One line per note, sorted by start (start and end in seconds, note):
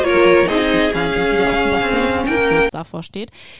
0.00 0.44 A#3
0.00 0.46 F4
0.00 0.48 A#4
0.00 0.48 C#5
0.46 0.91 C4
0.46 0.90 D#4
0.46 2.25 G#4
0.46 0.92 D#5
0.93 2.69 C#4
0.93 1.81 C#4
0.93 2.26 F5
1.81 2.25 C4
2.26 2.69 A#3
2.26 2.69 A#4
2.26 2.69 G5